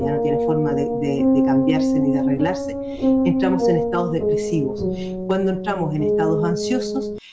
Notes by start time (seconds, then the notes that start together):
0.00 A#3
1.17 C4
2.38 C#4
3.01 C4
3.58 A#3
4.19 G#3
4.79 F#3
5.98 G#3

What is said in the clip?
ya no tiene forma de, cambiarse ni de arreglarse, entramos en estados depresivos. Cuando entramos en estados ansiosos,